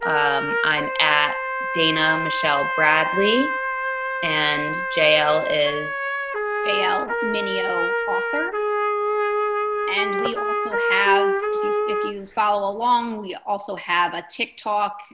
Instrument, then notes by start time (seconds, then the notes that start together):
trumpet
0.00 A#4
0.76 C5
5.64 C#5
6.34 G#4
7.08 A#4
8.52 G#4
9.96 G4
10.35 G#4
10.72 A#4
11.06 G4
11.41 G#4